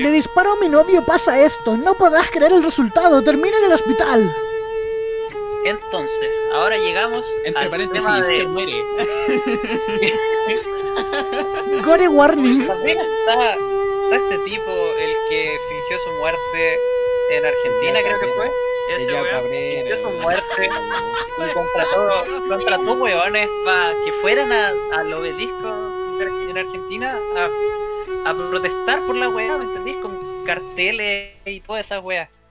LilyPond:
\new Staff \with { instrumentName = "violin" } { \time 4/4 \tempo 4 = 62 ais'2. a'4~ | a'4. gis'8 a'2 | fis'4 gis'4 a'4 g'4~ | g'4 a'4 g'4 a'4 |
b'1~ | b'4 ais'4 b'4 fis'4 | gis'2 fis'2 | gis'4 fis'2. | }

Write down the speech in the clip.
Le disparó a mi novio, pasa esto. No podrás creer el resultado. Termina en el hospital. Entonces, ahora llegamos Entre al paréntesis, tema se de... muere. Gore warning. También está, está este tipo, el que fingió su muerte en Argentina, creo que fue. Ese weón su muerte y contrató, contrató weones para que fueran a- al obelisco en Argentina a, a protestar por la weá, ¿me entendís? Con carteles y todas esas weas.